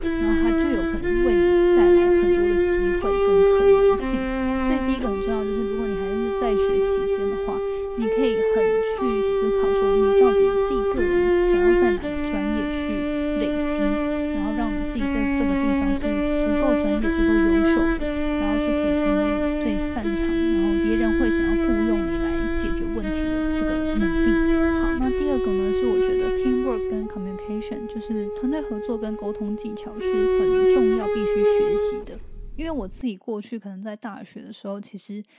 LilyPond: \new Staff \with { instrumentName = "viola" } { \time 4/4 \tempo 4 = 60 e'4 f'2 g'4 | c'4 g'2. | a'4 g'2 f'4 | d'2. cis'4 |
d'4 e'4 d'2 | e'2. dis'4 | e'4 fis'2 gis'4~ | gis'2 fis'4 gis'4 | }